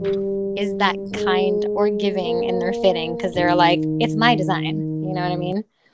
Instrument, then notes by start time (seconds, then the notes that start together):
tuba
0.00 G3
1.13 G#3
2.23 A#3
3.34 D#3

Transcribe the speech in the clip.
is that kind or giving in their fitting because they're like, it's my design. You know what I mean?